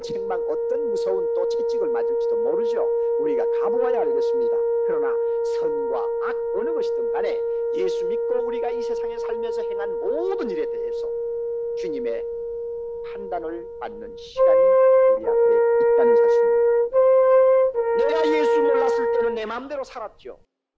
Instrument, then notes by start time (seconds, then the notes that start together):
horn
0.00 A#4
14.35 C5
15.23 A#4
16.92 C5
17.74 A#4